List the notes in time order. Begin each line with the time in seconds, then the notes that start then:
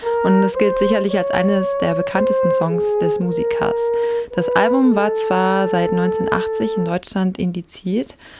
0.02 A#4
0.52 C5
1.07 C#5
2.13 C5
2.66 G#4
3.21 A#4
4.30 B4
4.82 A4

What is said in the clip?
Und es gilt sicherlich als eines der bekanntesten Songs des Musikers. Das Album war zwar seit 1980 in Deutschland indiziert,